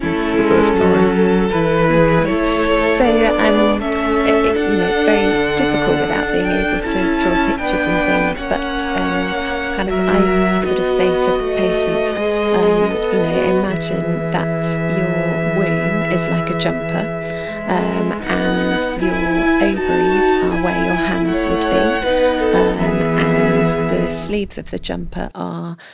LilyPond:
<<
  \new Staff \with { instrumentName = "violin" } { \time 4/4 \tempo 4 = 79 a'2 b'4 cis''4 | d''4 e''4 fis''2~ | fis''8 g''8 a''4 g''4 fis''4~ | fis''4 e''4 dis''2~ |
dis''2 e''2~ | e''1 | fis''4 gis''4 a''4 gis''4 | fis''2 e''2 | }
  \new Staff \with { instrumentName = "violin" } { \time 4/4 e'4 fis'8 a'4 gis'8 a'4~ | a'8 gis'8 a'2.~ | a'2 b'4 cis''4~ | cis''4 ais'4 b'2~ |
b'1~ | b'1~ | b'1 | cis''4 b'8 a'8 gis'2 | }
  \new Staff \with { instrumentName = "viola" } { \time 4/4 cis'2 e'2 | d'4 cis'4 d'2~ | d'4 e'4 d'4 cis'4~ | cis'4 fis'2. |
gis'4 a'8 fis'8 gis'2~ | gis'1 | dis'4 e'4 fis'4 e'4~ | e'4 dis'4 b2 | }
  \new Staff \with { instrumentName = "cello" } { \time 4/4 a8 gis8 fis4 e4 a4 | b4 a4 d'4 d4 | d'4 cis'4 b4 ais4~ | ais4 fis4 b4 a4 |
gis4 b4 e2~ | e2. gis4 | b4 e'4 dis'4 e'4 | a4 b4 e2 | }
>>